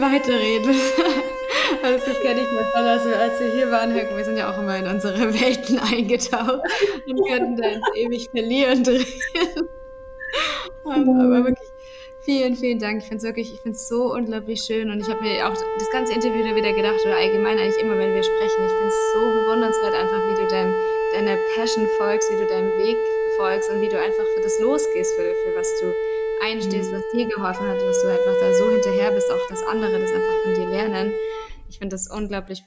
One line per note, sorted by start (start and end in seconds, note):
0.00 1.97 C5
1.98 5.91 C#5
5.91 15.00 C5
15.00 27.54 A4
27.54 29.50 B4
29.50 31.47 A4